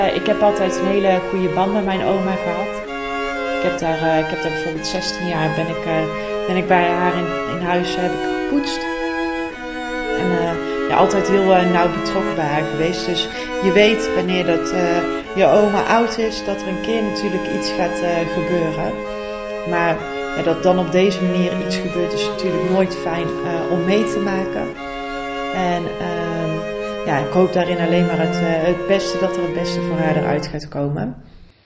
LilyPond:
<<
  \new Staff \with { instrumentName = "violin" } { \time 4/4 \tempo 4 = 63 cis''2 dis''4 f''4 | g''4 gis''4 dis''4 e''4 | fis''4 gis''4 fis''4 e''4~ | e''4 fis''2 e''4 |
fis''4 gis''2. | dis''4 f''8 dis''2~ dis''8 | cis''2 f''4 dis''4~ | dis''4 f''4 cis''4 c''4 | }
  \new Staff \with { instrumentName = "violin" } { \time 4/4 gis'4 ais'4 c''4 cis''8 c''8 | ais'4 c''2 cis''4 | b'2~ b'8 a'8 gis'4 | cis''2 b'8 a'8 gis'4 |
cis''4 c''2.~ | c''4 cis''2 c''4 | gis'2 cis''4 c''4~ | c''2~ c''8 ais'4 a'8 | }
  \new Staff \with { instrumentName = "viola" } { \time 4/4 f'4. fis'4 gis'4. | dis'2 gis'2 | fis'4 e'4 dis'4 e'4~ | e'2 dis'4 e'4 |
a'4 dis'2. | gis'2 ais'4 gis'8 fis'8 | f'2 gis'2~ | gis'4 a'4 f'2 | }
  \new Staff \with { instrumentName = "cello" } { \time 4/4 cis'8 c'8 ais4 gis4 cis'4 | dis'4 gis2 cis'4 | dis'4 e'4 b4 cis'8 b8 | a8 gis8 a4 b8 c'8 cis'4 |
a4 gis2.~ | gis4 cis'4 fis4 gis4 | cis2 cis'4 gis4~ | gis4 f4 ais4 f4 | }
>>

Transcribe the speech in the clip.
ik heb altijd een hele goede band met mijn oma gehad. Ik heb daar, ik heb daar bijvoorbeeld 16 jaar ben ik, ben ik bij haar in, in huis heb ik gepoetst. En uh, ja, altijd heel nauw betrokken bij haar geweest. Dus je weet wanneer dat je oma oud is, dat er een keer natuurlijk iets gaat gebeuren. Maar ja, dat dan op deze manier iets gebeurt, is natuurlijk nooit fijn om mee te maken. En um, ja, ik hoop daarin alleen maar het, het beste, dat er het beste voor haar eruit gaat komen.